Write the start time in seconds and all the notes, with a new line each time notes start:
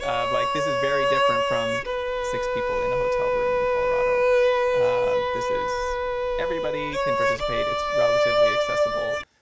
0.00 C#5
1.85 B4
6.92 C#5
7.39 D5